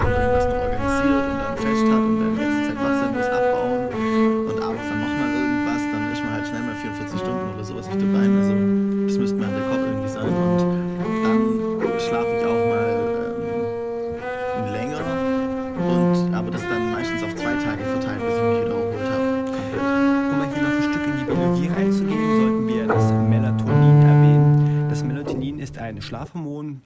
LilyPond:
\new Staff \with { instrumentName = "double bass" } { \time 4/4 \tempo 4 = 76 b4 cis'4 a4 d'8 cis'8 | b4 a4 d'2~ | d'4 fis4 g2 | c'4 f4 a4 ais4~ |
ais2 b4 c'4 | f4 f'8 e'8 d'8 c'8 ais4 | c'4 cis'4 d'4 f8 g8 | a4 a,4 d2 | }